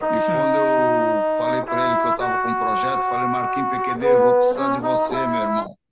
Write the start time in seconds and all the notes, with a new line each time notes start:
0.01 D#4
1.67 E4
2.20 F#4
4.00 B3
4.55 C#4
4.82 D#4
5.12 E4